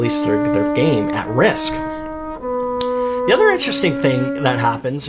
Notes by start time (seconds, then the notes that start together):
0.00 D4
1.23 D#4
2.39 B3
3.58 C#4